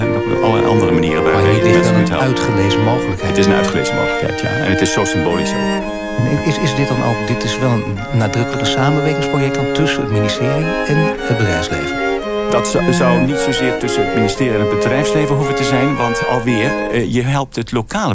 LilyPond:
<<
  \new Staff \with { instrumentName = "violin" } { \time 4/4 \tempo 4 = 113 ais'2 c''2 | ais'2 dis''4 f''4 | g''2 ais''4 gis''4~ | gis''2. f''4~ |
f''2. dis''4 | gis''4 fis''4 f''4 dis''4 | gis''4 fis''4 f''4 dis''4~ | dis''4 f''4 g''4 gis''4 | }
  \new Staff \with { instrumentName = "viola" } { \time 4/4 f'2 g'4 f'8 dis'8 | d'2 ais'2~ | ais'2. c''4~ | c''2. gis'4~ |
gis'1~ | gis'2~ gis'8 ais'8 c''4~ | c''4 ais'4 gis'8 ais'8 c''4~ | c''4 cis''2 c''4 | }
  \new Staff \with { instrumentName = "horn" } { \time 4/4 d'8 c'8 ais2 a4 | f2 g'4 d'4 | dis'1~ | dis'2. cis'4~ |
cis'2. c'8 cis'8 | dis'8 c'8 cis'8 dis'8 f'8 g'8 gis'4 | f'8 dis'8 cis'8 dis'8 f'8 g'8 gis'4~ | gis'2 ais'4 dis'4 | }
  \new Staff \with { instrumentName = "cello" } { \time 4/4 ais,8 c8 d4 dis4 f4 | ais,2 g4 ais4 | dis'2 g4 gis4~ | gis2. cis4~ |
cis2. gis8 ais8 | c'8 gis8 ais8 c'8 cis'4 gis4 | f4 ais8 c'8 cis'4 gis4~ | gis4 cis'4 ais4 gis4 | }
>>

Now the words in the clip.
zijn ook alle andere manieren waar maar wij hier ligt mensen wel een uitgelezen mogelijkheid. Het is een uitgelezen mogelijkheid, ja. En het is zo symbolisch ook. En is, is dit dan ook, dit is wel een nadrukkelijk een samenwerkingsproject dan tussen het ministerie en het bedrijfsleven? Dat zou niet zozeer tussen het ministerie en het bedrijfsleven hoeven te zijn, want alweer, eh, je helpt het lokale